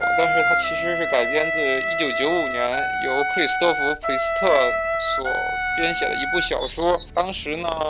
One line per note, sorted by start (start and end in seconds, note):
0.00 0.63 F5
0.63 2.70 E5
2.71 3.99 F#5
4.02 5.24 E5
5.24 6.51 F#5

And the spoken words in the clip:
但是它其实是改编自1995年由克里斯托弗·普利斯特所编写的一部小说。当时呢，